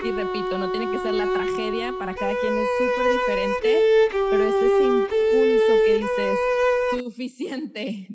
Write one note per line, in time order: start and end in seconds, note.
0.00 2.16 F#4
2.16 3.61 B4
3.62 4.10 A4
4.12 5.09 G4
5.10 6.01 A4
6.01 6.98 B4